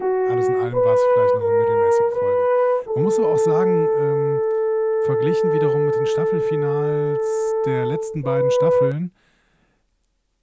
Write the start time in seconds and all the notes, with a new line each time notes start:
0.00 F#4
0.72 B4
1.40 A#4
2.11 B4
2.86 A4
8.23 B4